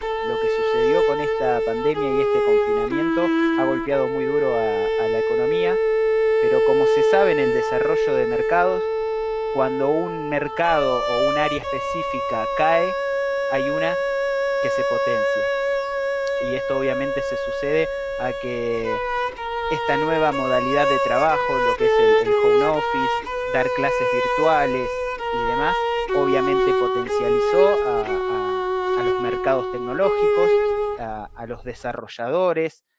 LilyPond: \new Staff \with { instrumentName = "violin" } { \time 4/4 \tempo 4 = 62 a'2 gis'4 e'4 | a'1~ | a'2. d''4 | cis''1~ |
cis''2.~ cis''8 b'8 | ais'4 cis''4 b'8 a'8 gis'8 ais'8 | b'2 ais'4 fis'4 | gis'4 fis'2 gis'4 | }